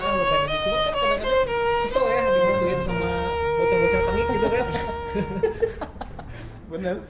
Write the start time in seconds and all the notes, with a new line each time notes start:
0.00 C#5
0.47 D#5
0.94 C#5
1.23 C5
1.46 A#4
1.90 C5
2.87 A#4